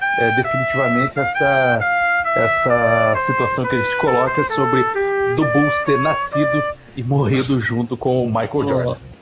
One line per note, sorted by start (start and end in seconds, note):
0.00 0.43 G5
0.43 1.11 E5
1.15 1.34 F5
1.34 1.79 G5
1.79 2.24 F5
2.24 2.69 E5
2.69 3.14 D5
3.14 3.59 C5
3.63 4.06 B4
4.06 4.26 A4
4.26 4.49 C5
4.49 4.94 A4
4.94 5.39 G4
5.40 5.85 D5
5.85 6.30 C#5
6.32 6.77 D5